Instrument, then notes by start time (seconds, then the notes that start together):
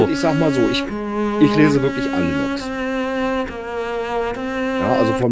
cello
0.00 C#4
0.89 G#3
1.74 C#4
2.59 C4
3.48 A#3
4.35 C4